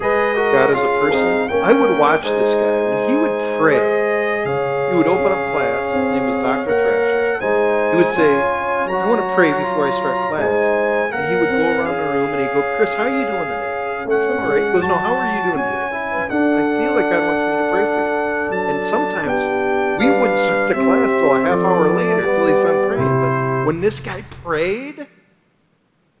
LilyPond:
<<
  \new Staff \with { instrumentName = "trumpet" } { \time 4/4 \tempo 4 = 81 dis''4 f''4 g''4 gis''4~ | gis''4 dis''4 f''2~ | f''4 fis''4 gis''2 | ais''2 gis''4 fis''4 |
f''2. fis''4 | a''4 gis''4 fis''2~ | fis''4 a''4 g''4 f''4 | e''4 d''2 c''4 | }
  \new Staff \with { instrumentName = "horn" } { \time 4/4 b'8 ais'8 gis'4 ais'4 c''4~ | c''2 cis''2~ | cis''2 c''4 cis''4~ | cis''2 c''4 cis''4~ |
cis''1~ | cis''4.~ cis''16 b'16 a'2~ | a'2 g'4 b'4 | g'4 a'4 g'2 | }
  \new Staff \with { instrumentName = "trombone" } { \time 4/4 gis'8 fis'8 f'8 dis'8 cis'4 dis'4~ | dis'4 gis'2.~ | gis'4 ais'4 dis'4 f'4 | fis'4 f'4 dis'4 ais'4 |
gis'2. cis'4 | fis'4. e'8 d'2~ | d'1 | c'4. b16 a16 b4 e'4 | }
  \new Staff \with { instrumentName = "tuba" } { \time 4/4 gis4 cis'8 c'8 ais4 gis4~ | gis2 cis4 cis'4 | c'4 ais4 gis4 cis'4 | fis2 gis4 ais8 c'8 |
cis'2. a8 gis8 | fis4 cis'4 d'2~ | d'4 fis4 b4 g4 | c'4 f4 g4 c4 | }
>>